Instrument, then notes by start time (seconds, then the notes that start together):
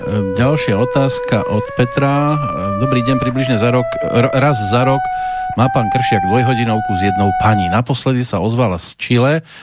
flute
0.00 B4
1.65 C#5
2.21 D5
3.34 E5
4.43 F#5
5.57 G5
6.66 F#5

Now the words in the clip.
E, Ďalšia otázka od Petra. E, Dobrý deň, približne za rok, raz za rok má pán Kršiak dvojhodinovku s jednou pani. Naposledy sa ozvala z Čile,